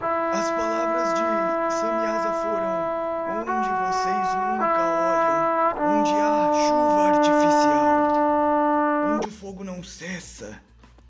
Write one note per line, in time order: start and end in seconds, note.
0.01 3.46 E4
3.46 4.60 F#4
4.60 5.75 E4
5.76 9.22 D4